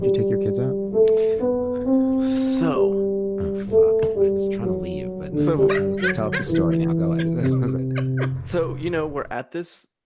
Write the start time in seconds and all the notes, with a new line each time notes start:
0.00 G3
0.93 A3
1.40 B3
1.85 C4
2.74 G3
3.70 A3
4.15 G3
4.63 F#3
5.32 D3
5.57 G3
6.00 F#3
6.48 E3
7.40 C3